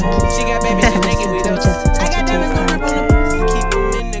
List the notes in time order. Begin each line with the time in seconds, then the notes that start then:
0.00 A#3 F4 D5 A#5
1.53 B3 E4 G5
1.84 D4
2.15 C4 E4 C5
2.46 A#4
2.78 D4 A4 F5
3.09 E4
3.39 A3 F#4 C5
3.70 G3 G4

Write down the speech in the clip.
thank She got babies, naked with us. I got diamonds gon' drip on the keep them in the.